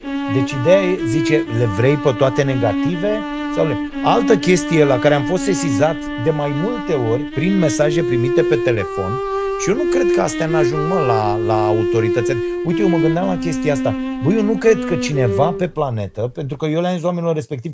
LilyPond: \new Staff \with { instrumentName = "viola" } { \time 4/4 \tempo 4 = 123 cis'4 d'4 e'4 d'4~ | d'4 cis'4 d'2 | cis'4 d'2 cis'4 | d'2. dis'4 |
f'2 g'2 | f'4 dis'8 f'8 g'4 f'4~ | f'2 e'4 c'4~ | c'2 b4 g4 | }